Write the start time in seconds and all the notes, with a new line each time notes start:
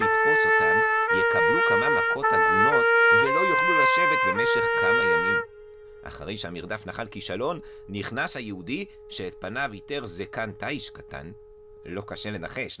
0.00 A4
1.08 A#4
2.22 A4
2.71 A#4
3.25 C5
4.35 A#4
5.44 G#4